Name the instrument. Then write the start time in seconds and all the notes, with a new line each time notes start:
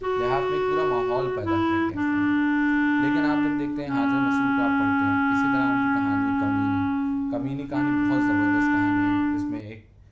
clarinet
0.01 F#4
1.43 E4
1.93 D4
3.84 C#4
7.69 D4